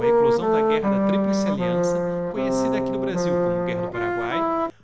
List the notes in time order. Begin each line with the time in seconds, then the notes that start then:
0.00 A#3
0.39 A3
0.82 G3
1.57 F3
2.34 C3
3.12 F3
3.92 F4
4.30 E4